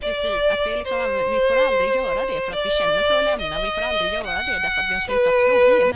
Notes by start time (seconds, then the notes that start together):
0.02 D5
0.84 C5
2.52 D5
3.38 D#5
4.24 F#5
5.07 B4